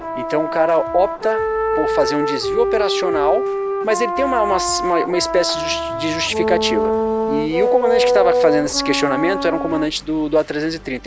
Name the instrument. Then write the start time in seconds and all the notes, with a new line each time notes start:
trombone
0.00 E4
1.21 A4
2.40 G4
3.88 F4
5.11 E4
6.29 A3
7.48 B3
8.69 C#4